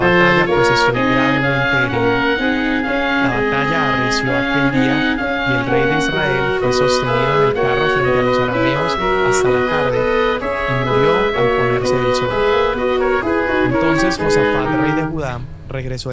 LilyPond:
<<
  \new Staff \with { instrumentName = "oboe" } { \time 4/4 \tempo 4 = 127 c''4 cis''4 dis''4 f''4 | fis''2 f''4 dis''4~ | dis''4 f''4 fis''4 f''4 | fis''2 dis''4 e''4 |
fis''4 dis''4 e''2 | dis''4 b'4 e''2~ | e''4 dis''4 e''4 dis''8 cis''8 | b'4 cis''4 b'4 ais'4 | }
  \new Staff \with { instrumentName = "oboe" } { \time 4/4 a'4 ais'4 gis'2 | ais'4 gis'2.~ | gis'1 | fis'4 ais'4 b'2 |
cis''4. b'4. ais'4 | b'4 dis''4 cis''4 b'4 | cis''4 b'2~ b'8 ais'8 | gis'4 ais'8 g'8 gis'4 g'4 | }
  \new Staff \with { instrumentName = "viola" } { \time 4/4 f'2 dis'4 cis'4~ | cis'4 dis'4 cis'4 c'4~ | c'4 cis'4 dis'4 cis'4~ | cis'4 fis'2 gis'4 |
fis'2 e'8 gis'8 fis'4~ | fis'8 gis'8 a'4 gis'2 | fis'2 gis'4 fis'4 | gis'8 fis'8 e'4 dis'2 | }
  \new Staff \with { instrumentName = "tuba" } { \time 4/4 f4 ais4 c'4 cis'4 | ais4 c'4 cis'4 gis4~ | gis4 cis'4 c'4 cis'4 | ais4 fis4 b4 ais8 gis8 |
ais4 b4 cis'4 fis4 | b2 cis'4 gis4 | ais4 b4 gis8 ais8 b4 | e'8 dis'8 cis'4 gis4 dis4 | }
>>